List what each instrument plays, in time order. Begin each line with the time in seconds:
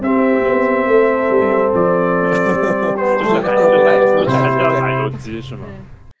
0.00 tuba C4, trombone C4, horn G4, trumpet E5
0.46 tuba B3
0.86 tuba A3, horn A4
1.29 tuba G3
1.74 tuba F3, trumpet D5
2.54 tuba G3, horn G4
2.96 trombone B3, trumpet C5
3.21 trombone A3
3.42 trombone B3, trumpet D5
4.26 tuba C3, trombone E4, trumpet C5